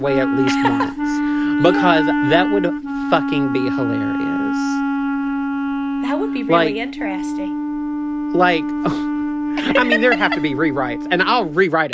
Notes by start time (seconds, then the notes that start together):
0.00 C#4
0.95 D4
2.81 C#4
6.94 D4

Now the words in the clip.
way at least once because that would fucking be hilarious. That would be really Like- interesting. Like I mean there have to be rewrites and I'll rewrite